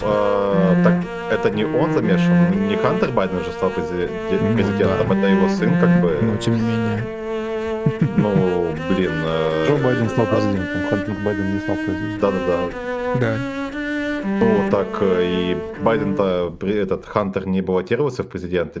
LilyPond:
\new Staff \with { instrumentName = "cello" } { \time 4/4 \tempo 4 = 118 ais4 f4 ais4 dis4 | f4 a4 ais2 | a4 ais8 a8 g4 f4 | ais,4 ais8. a2 ais16~ |
ais4~ ais16 c'8 d'8 ais8 dis'8 d'8 c'16~ | c'8. d'4 dis'2~ dis'16 | c'4 b4 cis'4 d'4 | g4 a2 d4 | }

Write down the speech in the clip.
А, так, это не он замешан, ну, не Хантер Байден же стал президентом, ну, да. это его сын, как бы. Но тем не менее. Ну, блин. Э, Джо Байден стал а президентом, Хантер Байден не стал президентом. Да-да-да. Да. Ну, так э, и Байден-то, этот Хантер не баллотировался в президенты.